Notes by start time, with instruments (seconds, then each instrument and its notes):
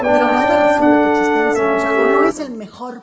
0.00 tuba B3, trombone D4, horn D5, trumpet G5
0.39 tuba C#4
0.79 tuba D4, horn A4, trumpet F#5
1.54 tuba A3, trombone C#4, trumpet E5
1.94 horn G4